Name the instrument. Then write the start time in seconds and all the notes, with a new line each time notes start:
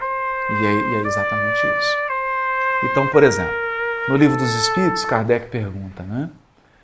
trumpet
0.00 C5
1.04 D5
2.09 C5
3.13 A#4
4.19 A4